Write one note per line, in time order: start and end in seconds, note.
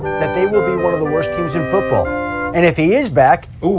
0.00 0.51 G3
0.00 0.51 D4
0.00 0.51 B4
0.00 0.53 G5
0.51 1.01 A3
0.51 1.01 C4
0.51 1.03 C5
0.51 0.77 F5
0.77 1.02 D#5
1.01 1.52 B3
1.01 2.05 G4
1.01 1.53 D5
1.01 1.51 D5
1.51 2.03 C4
1.51 2.30 C5
1.51 2.02 D#5
2.03 2.54 D4
2.03 2.54 F4
2.03 2.54 F5
2.30 2.54 B4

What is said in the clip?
that they will be one of the worst teams in football. And if he is back, Ooh.